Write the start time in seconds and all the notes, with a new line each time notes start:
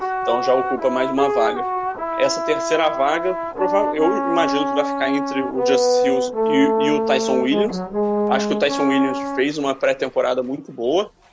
0.00 F#4
0.78 E4
1.16 G#4
1.55 F#4
1.97 E4
3.56 D4
3.95 C#4
5.53 B3
6.32 A3
7.49 G#3
7.70 F#3
7.90 G#3
8.65 C#4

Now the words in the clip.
Então já ocupa mais uma vaga. Essa terceira vaga, eu imagino que vai ficar entre o Justice Hills e, e o Tyson Williams. Acho que o Tyson Williams fez uma pré-temporada muito boa